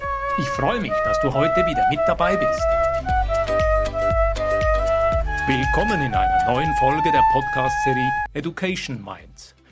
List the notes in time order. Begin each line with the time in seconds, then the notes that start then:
0.00 C#5
0.87 D#5
1.33 E5
1.72 F#5
1.95 E5
2.18 D#5
2.58 E5
3.03 F#5
3.28 E5
3.46 D#5
3.92 E5
4.36 D#5
4.79 E5
5.25 G#5
6.09 F#5
6.53 G#5
6.96 A5
7.40 G#5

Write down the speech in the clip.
Ich freue mich, dass du heute wieder mit dabei bist. Willkommen in einer neuen Folge der Podcast-Serie Education Minds.